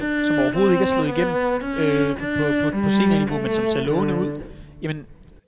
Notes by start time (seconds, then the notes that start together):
0.00 D4
0.54 C4
1.06 B3
1.60 C#4
2.19 D4
2.72 G3
3.29 A3
3.85 D3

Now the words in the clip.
som overhovedet ikke er slået igennem øh, på, på, på seniorniveau, men som ser lovende ud, jamen,